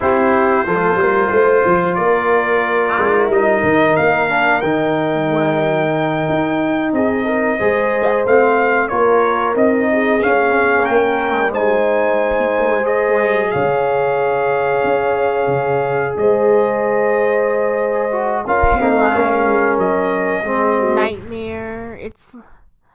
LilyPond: <<
  \new Staff \with { instrumentName = "trumpet" } { \time 4/4 \tempo 4 = 91 c''2. d''4~ | d''4 dis''4 f''4 g''4~ | g''2~ g''8 dis''4.~ | dis''8 f''4 cis''4 dis''4 f''8~ |
f''8 g''4 gis''2 dis''8~ | dis''8 f''2.~ f''8~ | f''8 dis''2.~ dis''8 | f''2 dis''2 | }
  \new Staff \with { instrumentName = "horn" } { \time 4/4 g'4 a'8 ais'8 c''4 ais'4~ | ais'1~ | ais'2~ ais'8 gis'8 ais'8 c''8~ | c''4. ais'4. gis'4~ |
gis'8 ais'4 c''2~ c''8~ | c''8 cis''2.~ cis''8~ | cis''8 c''2.~ c''8 | ais'8 a'8 ais'2 gis'8 fis'8 | }
  \new Staff \with { instrumentName = "trombone" } { \time 4/4 e'4 f'2.~ | f'4 dis'4. d'8 dis'4~ | dis'2.~ dis'8 gis'8~ | gis'8 c'4 f'4 dis'4 cis'8~ |
cis'4. dis'2 gis'8~ | gis'1~ | gis'2.~ gis'8 fis'8 | f'8 dis'8 cis'2 c'4 | }
  \new Staff \with { instrumentName = "tuba" } { \time 4/4 c'4 f8 g8 a8 f8 ais4~ | ais8 gis8 g8 dis8 ais4 dis4~ | dis4. dis'4 c'4 gis8~ | gis8 a4 ais4 c'4 cis'8~ |
cis'8 ais4 gis2~ gis8~ | gis8 cis2 cis'4 cis8~ | cis8 gis2.~ gis8 | cis'8 c'8 ais8 gis8 fis4 gis4 | }
>>